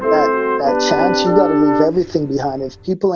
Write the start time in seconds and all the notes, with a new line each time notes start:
0.00 A3 C4 E4 C5
0.32 F#4
0.64 B3 D4 G4 B4
0.97 C4
1.25 D4 A4